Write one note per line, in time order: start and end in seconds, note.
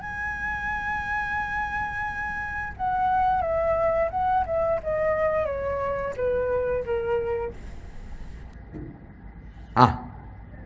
0.00 2.73 G#5
2.76 3.41 F#5
3.41 4.09 E5
4.10 4.44 F#5
4.45 4.79 E5
4.83 5.45 D#5
5.45 6.14 C#5
6.16 6.84 B4
6.85 7.53 A#4